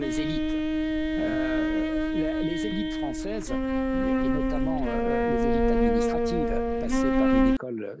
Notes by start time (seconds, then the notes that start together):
0.01 D#4
3.46 C4
4.84 A#3
6.90 C4